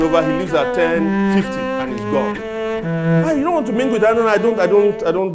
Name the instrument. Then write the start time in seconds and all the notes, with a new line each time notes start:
cello
0.00 C4
0.49 B3
0.94 G3
1.42 C4
1.88 G#3
2.37 A3
2.82 E3
3.28 A3